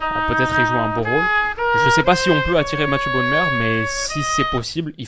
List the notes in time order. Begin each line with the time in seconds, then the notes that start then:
0.00 D#4
1.03 G#4
1.57 A#4
2.04 C5
2.56 C#5
4.08 D#5